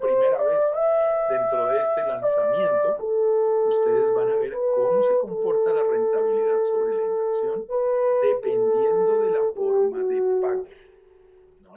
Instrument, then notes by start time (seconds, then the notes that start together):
horn
0.00 C5
0.38 D5
0.74 E5
2.23 D5
2.99 A4
4.52 B4
5.27 A4
7.68 B4
8.42 A4
9.56 G4
9.92 F#4